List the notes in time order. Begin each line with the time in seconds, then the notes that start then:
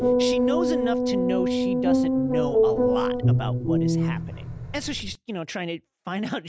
0.00 B3
1.84 C4
2.29 B3
2.52 A3
2.76 B3
3.22 B2
3.64 E3